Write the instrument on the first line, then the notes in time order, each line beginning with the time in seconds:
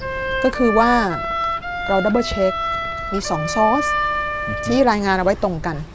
oboe
0.00 C5
0.53 D5
1.09 E5
1.61 F5
2.13 E5
3.23 D5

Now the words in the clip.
ก็คือว่า เรา double check มีสองซอสที่รายงานเอาไว้ตรงกัน